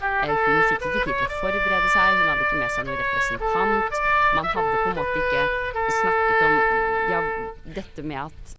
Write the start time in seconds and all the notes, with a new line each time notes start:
0.00 G4
0.27 A4
0.80 B4
1.06 C#5
1.29 D5
2.85 C#5
3.40 A4
3.91 D5
4.42 E5
4.55 A4
4.95 B4
5.74 A4